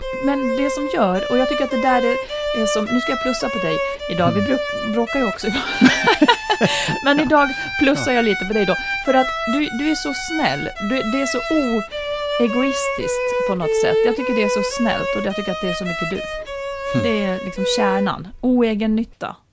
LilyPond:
\new Staff \with { instrumentName = "violin" } { \time 4/4 \tempo 4 = 106 c''2 d''4 c''4 | d''4 e''4 cis''4 d''4~ | d''4 e''8 fis''8 g''4 a''4~ | a''4 g''4 fis''4 g''4 |
e''4 fis''2 e''4~ | e''4 d''4 cis''4 b'4 | a'4 b'4 cis''4 dis''4 | e''8 dis''8 cis''2 b'4 | }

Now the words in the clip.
Men det som gör, och jag tycker att det där är, är som, nu ska jag plussa på dig idag, vi bruk, bråkar ju också ibland. men idag plussar jag lite på dig då, för att du, du är så snäll, du, det är så oegoistiskt på något sätt. Jag tycker det är så snällt och jag tycker att det är så mycket du. Det är liksom kärnan, oegen nytta.